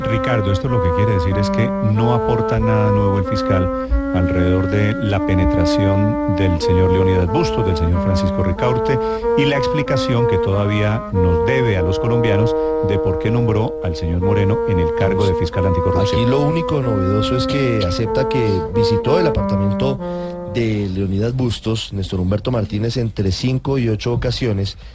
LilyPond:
\new Staff \with { instrumentName = "bassoon" } { \time 4/4 \tempo 4 = 93 c'4 b4 g4 a4 | b4 c'4 cis'2 | d'2~ d'16 ais4 a8.~ | a16 g4 a4 ais8 b8 c'8 ais16~ |
ais16 gis4 ais4 dis4.~ dis16~ | dis2 ais2 | b2 c'2 | a4 ais8 a8 g4 f4 | }